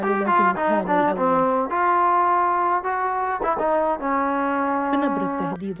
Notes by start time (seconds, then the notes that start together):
0.02 G4
0.26 F4
0.56 D#4
0.87 D4
1.16 C4
1.70 F4
2.83 F#4
3.43 E4
3.58 D#4
3.99 C#4